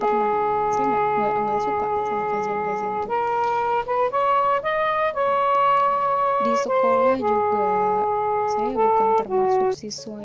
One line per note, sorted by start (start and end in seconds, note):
0.00 3.07 G#4
3.07 3.84 A#4
3.85 4.10 B4
4.10 4.61 C#5
4.62 5.13 D#5
5.13 6.66 C#5
6.66 7.17 C5
7.18 8.72 G#4
8.73 9.24 A4
9.25 9.74 F#4